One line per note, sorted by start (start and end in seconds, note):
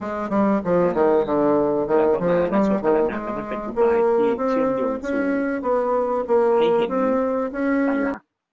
0.00 0.29 G#3
0.29 0.60 G3
0.64 0.94 F3
0.94 1.25 D#3
1.25 1.87 D3
1.87 2.18 D#3
2.19 2.50 F3
2.50 2.81 G3
2.81 3.10 D#3
3.10 3.72 G#3
3.75 4.36 A#3
4.36 4.99 C4
5.02 5.62 C#4
5.62 6.24 B3
6.27 6.88 A#3
6.88 7.51 C4
7.52 8.14 C#4